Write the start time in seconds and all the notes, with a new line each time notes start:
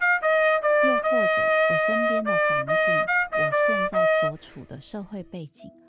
0.00 F5
0.21 D#5
0.61 D5
1.03 D#5
2.25 D5
2.67 D#5
3.07 F5
3.31 D#5
3.51 D5
3.93 D#5